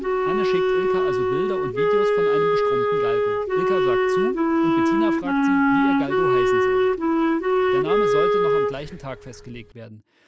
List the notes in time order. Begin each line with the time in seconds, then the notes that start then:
0.00 F#4
1.73 G#4
3.47 F#4
4.33 E4
5.23 C#4
6.08 F#4
6.97 E4
7.40 F#4
7.85 G#4